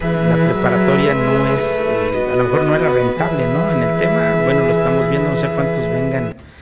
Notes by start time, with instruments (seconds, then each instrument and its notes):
0.00 cello E3, viola G#4, violin B4 E5
0.53 cello F#3
1.04 cello G#3
1.61 cello A3
2.11 cello B3, viola F#4, violin D#5
3.16 cello E3, viola G#4, violin E5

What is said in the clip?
la preparatoria no es, a lo mejor no era rentable, ¿no? En el tema, bueno, lo estamos viendo, no sé cuántos vengan